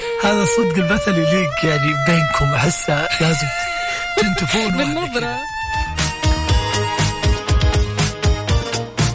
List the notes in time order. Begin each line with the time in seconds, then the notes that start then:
0.00 A#4
0.78 D5
1.50 E5
2.58 F5
5.21 A5
5.95 A#5